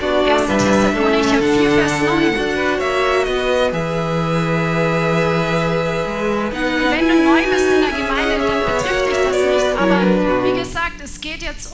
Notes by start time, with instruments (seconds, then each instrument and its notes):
0.00 cello B3, viola D4, violin F#4 D5
0.25 cello A3
0.47 cello G3, violin B4 E5
0.93 cello A3, viola C#4, violin A4
1.40 cello D3, viola D4, violin F#5
2.09 viola E4
2.35 cello D4, viola F#4
2.55 violin B4
2.77 cello A#3, violin C#5 E5
3.24 cello B3, violin B4 D#5
3.71 cello E3, viola G#4, violin E5
6.06 cello G#3
6.52 cello B3, viola D#4, violin F#5
6.98 cello E4, viola E4, violin G#5
7.42 cello D#4, viola F#4
7.90 cello C#4, viola G#4, violin E5
8.14 violin D#5 F#5
8.38 violin C#5 E5
8.63 cello B3
8.82 cello A#3, viola F#4, violin F#5
9.11 violin E5
9.31 cello B3, violin D5
9.53 violin B4
9.74 cello F#3, viola E4, violin A#4 C#5
9.99 viola D4, violin B4
10.25 cello B2, violin F#4